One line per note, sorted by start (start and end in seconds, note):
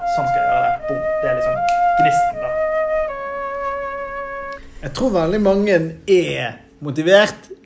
0.00 0.77 F5
0.79 1.55 D#5
1.55 2.32 F5
2.32 3.08 D#5
3.08 4.62 C#5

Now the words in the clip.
Sånn skal jeg gjøre det. Boom. Det er liksom gnisten, da. Jeg tror veldig mange er motivert.